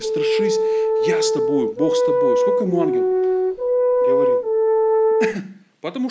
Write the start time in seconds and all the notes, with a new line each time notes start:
0.00 A4
1.76 B4
2.65 F#4
3.57 B4
4.43 A4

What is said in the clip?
страшись, я с тобой, Бог с тобой. Сколько ему ангел говорил? Потому